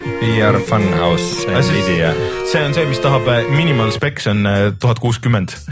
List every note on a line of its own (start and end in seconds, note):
0.00 0.66 A#3
0.00 0.67 C#4
0.00 0.65 F4
0.00 0.66 A#4
0.65 1.32 F3
0.65 2.00 F4
0.65 1.32 A4
0.65 1.32 C5
1.32 1.65 A#3
1.32 1.99 A#4
1.32 2.01 C#5
1.65 1.99 C#4
1.99 2.34 C4
1.99 2.66 F#4
1.99 2.31 A4
1.99 3.35 D#5
2.31 2.67 A#3
2.31 2.64 A#4
2.66 3.32 A3
2.66 3.99 F4
2.66 3.32 C5
3.32 3.99 A#3
3.32 3.66 A#4
3.32 3.99 C#5
3.66 3.99 G#4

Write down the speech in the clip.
VR Funhouse, Nvidia, see on see, mis tahab, minimal spec on äh, tuhat kuuskümmend